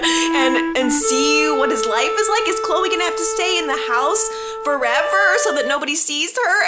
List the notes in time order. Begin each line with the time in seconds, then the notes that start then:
0.00 E4
0.77 D4
1.00 A4
4.79 D5